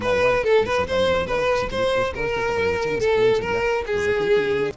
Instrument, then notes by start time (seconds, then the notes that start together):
violin
0.01 B4
0.44 A4
0.65 B4
0.87 C5
1.26 B4
1.70 C5
2.14 A#4
3.00 A4
3.41 A#4
3.86 G#4